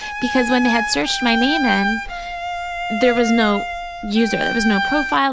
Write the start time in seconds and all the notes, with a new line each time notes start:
0.00 G#5
1.03 G5
2.09 F5
4.14 G5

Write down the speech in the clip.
Because when they had searched my name in, there was no user. There was no profile.